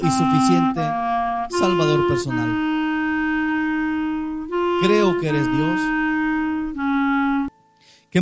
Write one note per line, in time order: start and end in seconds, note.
0.01 0.74 C4
0.74 1.49 A#3
1.50 2.25 F4
2.26 4.49 D#4
4.49 5.24 F4
5.25 6.74 D#4
6.74 7.48 C#4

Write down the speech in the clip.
y suficiente Salvador personal. Creo que eres Dios, que